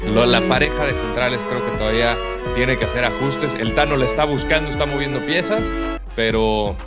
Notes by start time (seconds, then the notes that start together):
0.00 F#3 F#4 A4 C#5
0.27 E4 G#4
0.59 B3 D#4 F#4 D#5
0.89 A#3
1.19 G#3 G#4 B4 E5
1.79 A#3 F#4 C#5
2.37 B3 B4 D#5
2.70 A3
2.99 G#3 E4 E5
3.58 A3 A4 C#5
4.19 D4 F#5
5.39 C#4 E4 E5